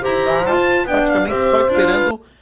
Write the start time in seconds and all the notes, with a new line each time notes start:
0.00 E4 G4 C5 A#5
0.46 F4 A5
0.84 B3 D4 D5 G5
1.08 F5
1.27 C4 G4 C5 E5
1.68 D4 F4 F5
1.92 B4